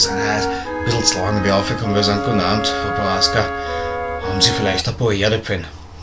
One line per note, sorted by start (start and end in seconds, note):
0.00 0.60 A#3
0.00 0.62 C#4
0.00 0.64 A#4
0.00 0.63 F#5
0.62 1.22 B3
0.62 1.82 D#4
0.62 1.23 G#4
0.62 1.81 G#5
1.23 1.82 C4
1.23 1.83 D#5
1.81 3.62 C#4
1.81 4.22 G#4
1.81 4.81 C#5
1.81 4.21 F5
3.64 4.20 B3
4.20 4.80 A#3
4.20 4.81 C#4
4.20 4.81 F#5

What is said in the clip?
Sagt, nein, ein bisschen zu lang, wer aufgekommen, wir sagen, guten Abend, Frau Boraska, haben Sie vielleicht ein paar Erdäpfel?